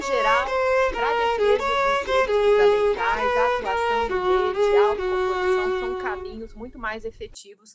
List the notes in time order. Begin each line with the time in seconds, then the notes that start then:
0.00 C#5
0.47 C5
0.93 A#4
1.38 G#4
1.59 C#5
2.06 C5
2.27 G#4
2.97 A#4
3.16 B4
3.65 A#4
4.09 F#4
4.54 G#4
4.98 F#4